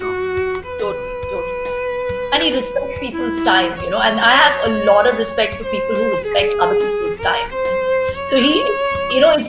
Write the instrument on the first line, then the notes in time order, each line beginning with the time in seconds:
violin
0.00 F#4
0.63 B4
3.12 E4
3.76 C#5
5.62 C5
6.23 G#4
7.17 A#4
7.51 C5
8.13 C#5